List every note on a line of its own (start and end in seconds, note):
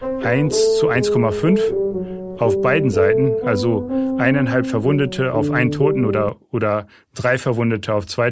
0.01 0.24 C4
0.24 0.48 B3
0.51 0.94 A3
0.94 1.42 G#3
1.45 1.69 A3
1.70 1.92 G3
1.92 2.41 F#3
2.43 2.92 G3
2.93 3.41 A3
3.41 3.88 B3
3.88 4.83 C4
4.83 5.32 F#3
5.32 5.79 D3
5.79 6.27 G3